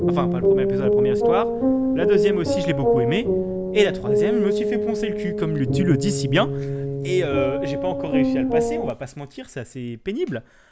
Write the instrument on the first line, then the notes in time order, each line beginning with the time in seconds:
tuba
0.00 F3
0.41 G3
0.81 G#3
1.20 A#3
1.60 C4
1.99 G#3
2.45 C#4
2.82 A#3
3.25 F#3
4.03 G#3
5.68 C#3
7.32 C#4
8.10 C4
8.50 A#3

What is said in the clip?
Enfin, pas le premier épisode, la première histoire. La deuxième aussi, je l'ai beaucoup aimé. Et la troisième, je me suis fait poncer le cul, comme tu le dis si bien. Et j'ai pas encore réussi à le passer, on va pas se mentir, c'est assez pénible.